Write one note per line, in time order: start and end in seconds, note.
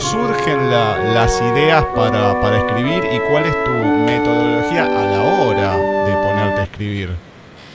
0.00 0.96 C#3
0.00 0.94 F4
0.00 0.93 G#4
0.00 1.90 C#5
0.93 1.91 F#3
0.93 2.83 F#4
0.93 1.88 A#4
1.89 2.85 B3
1.89 2.84 B4
1.89 2.87 D5
2.83 3.81 C#4
2.83 3.78 E4
2.83 4.75 A4
2.83 3.83 E5
3.81 4.76 D4
3.81 6.65 D4
3.81 4.74 F#5
4.74 5.69 B3
4.74 5.70 G4
4.74 5.69 G5
5.69 6.64 G3
5.69 6.65 D5
5.69 6.65 A5